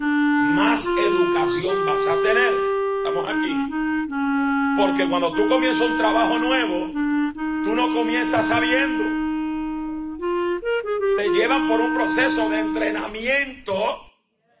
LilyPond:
\new Staff \with { instrumentName = "clarinet" } { \time 4/4 \tempo 4 = 147 d'2 f'2 | g'1 | dis'8 cis'8 dis'4 cis'2~ | cis'4 dis'2.~ |
dis'4 d'4 dis'2~ | dis'1~ | dis'4 f'4 ais'8 gis'8 g'8 f'8 | dis'1 | }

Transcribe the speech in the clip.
Más educación vas a tener. Estamos aquí. Porque cuando tú comienzas un trabajo nuevo, Tú no comienzas sabiendo. Te llevan por un proceso de entrenamiento.